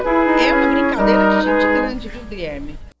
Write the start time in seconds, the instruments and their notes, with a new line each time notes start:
0.00 bassoon E4, clarinet E4, oboe G#4, flute B4
0.25 bassoon D#4
0.49 bassoon C#4
0.71 flute C#5
0.96 bassoon G3, clarinet D#4, oboe A#4, flute D#5
1.42 bassoon G#3, oboe G#4, flute B4